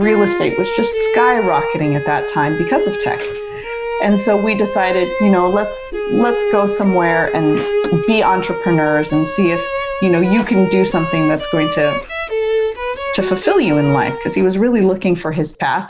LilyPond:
\new Staff \with { instrumentName = "violin" } { \time 4/4 \tempo 4 = 132 f'4 ais'4 a'4 ais'4 | gis'1 | ais'4 c''2.~ | c''4 gis'2 ais'4 |
gis'2 ais'2 | cis''2~ cis''8 b'8 ais'4 | cis''4 d''4 cis''8 e''8 a'4 | b'8 cis''8 fis'8 gis'8 ais'2 | }